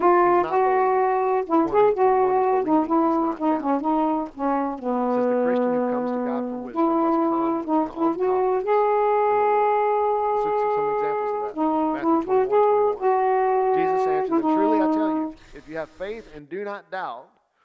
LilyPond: \new Staff \with { instrumentName = "saxophone" } { \time 4/4 \tempo 4 = 125 f'4 fis'2 e'8 gis'8 | fis'4. dis'8 e'4 dis'8 cis'8 | dis'4 cis'4 b2~ | b2 e'2 |
dis'8 e'8 fis'4 gis'2~ | gis'1 | dis'4 e'8 fis'8 gis'4 fis'4~ | fis'4.~ fis'16 e'16 dis'2 | }